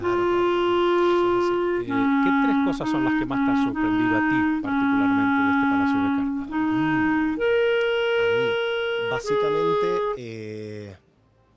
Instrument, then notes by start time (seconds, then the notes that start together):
clarinet
0.00 F4
1.85 C#4
2.79 D#4
3.26 C#4
3.71 D#4
4.62 C#4
6.48 D#4
7.37 A#4
9.23 G#4